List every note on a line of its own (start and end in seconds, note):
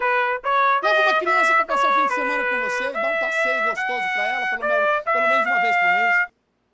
0.00 0.41 B4
0.44 0.82 C#5
0.82 1.24 D#5
1.25 1.67 E5
1.69 2.09 C#5
2.09 2.93 B4
2.94 3.76 E5
3.76 4.60 F#5
4.61 5.03 D5
5.05 5.45 E5
5.45 6.29 F5